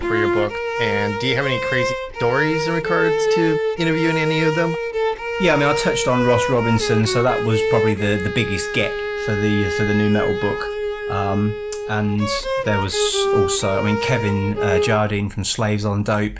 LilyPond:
\new Staff \with { instrumentName = "violin" } { \time 4/4 \tempo 4 = 128 f'4 ais'2 c''4~ | c''8 ais'4. a'2 | ais'2~ ais'8 a'8 ais'4~ | ais'4 b'4 ais'8 gis'8 fis'8 gis'8 |
a'4 gis'2.~ | gis'1~ | gis'2 cis''8 c''8 ais'8 gis'8 | g'4 ais'2 gis'4 | }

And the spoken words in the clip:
for your books? And do you have any crazy stories in regards to interviewing any of them? Yeah, I mean, I touched on Ross Robinson, so that was probably the, the biggest get for the for the nu metal book. Um, and there was also, I mean, Kevin uh, Jardine from Slaves on Dope.